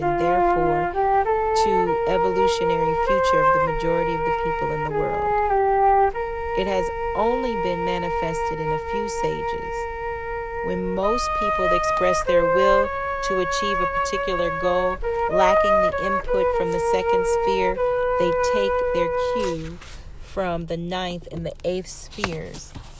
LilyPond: \new Staff \with { instrumentName = "flute" } { \time 4/4 \tempo 4 = 98 f'4. g'8 a'4 ais'4~ | ais'4 c''4 ais'2 | gis'4 g'4 ais'2~ | ais'1~ |
ais'2 dis''2 | c''4 cis''2.~ | cis''8 ais'8 dis''4 cis''8 b'8 ais'4~ | ais'4 b'2. | }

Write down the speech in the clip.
and therefore to evolutionary future of the majority of the people in the world. It has only been manifested in a few sages. When most people express their will to achieve a particular goal, lacking the input from the second sphere, they take their cue from the ninth and the eighth spheres.